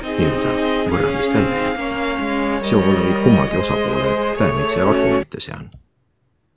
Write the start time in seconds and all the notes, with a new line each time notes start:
0.00 C4 D#4 G#4 D#5
0.88 C#4 F5
1.34 C4
1.53 D#4
1.75 A#3 C#4 C#5
2.19 G#3
2.60 G3 A#4 D#5
3.48 G#3 G#4 C5
4.35 A3 C#5
4.82 C#4 F#4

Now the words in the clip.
nii-öelda võrrandist välja jätta. see ole kummagi osapoole päämitse argumente sean